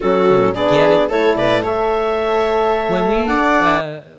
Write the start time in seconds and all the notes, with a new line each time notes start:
0.00 F#3 C#4 F#4 A4
0.53 B3 D4 G#4 D5
1.09 A3 E4 A4 C#5
1.36 B4 D5
1.62 A4 C#5 E5
3.26 D4 D5 F#5